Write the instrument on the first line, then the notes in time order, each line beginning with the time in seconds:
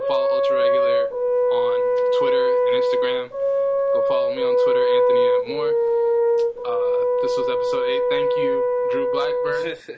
horn
0.00 C#5
1.11 B4
3.31 C#5
4.35 B4
5.45 A#4
6.56 B4